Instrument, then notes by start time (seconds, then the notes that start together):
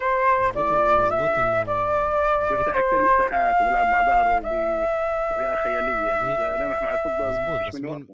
flute
0.00 C5
0.54 D5
1.09 E5
1.66 D5
2.73 C5
3.31 F5
4.42 E5